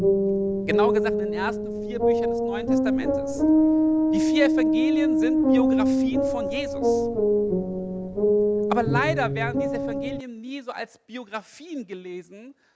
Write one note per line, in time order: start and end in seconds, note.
0.00 0.68 G3
0.68 1.99 G#3
1.99 2.67 A#3
2.67 3.01 C4
3.04 3.38 C#4
3.39 5.43 D#4
5.43 6.11 C4
6.13 6.81 C#4
6.81 7.15 A#3
7.15 7.49 G#3
7.49 8.15 F#3
8.15 8.84 G#3
8.86 9.54 C#3
9.54 10.21 C#4